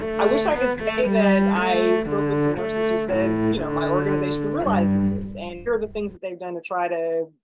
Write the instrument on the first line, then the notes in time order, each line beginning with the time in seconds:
cello
0.00 A3
0.52 B3
0.79 A3
1.04 G3
1.57 A3
2.05 D3
2.57 A3
3.11 A2
3.57 D3
4.65 G2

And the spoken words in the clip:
I wish I could say that I spoke with some nurses who said, you know, my organization realizes this and here are the things that they've done to try to